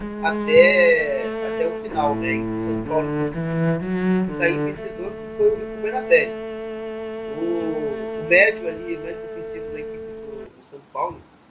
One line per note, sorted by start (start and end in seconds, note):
0.00 0.93 G#3
0.93 1.88 A3
1.93 2.85 A2
2.85 3.32 D3
3.33 3.80 E3
3.80 4.27 F#3
4.27 4.75 D3
4.76 10.46 A3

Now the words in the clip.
até, até o final, né? E que o São Paulo conseguisse sair vencedor, que foi o Rico Benatelli. O, o médio ali, o médio defensivo da equipe do, do São Paulo,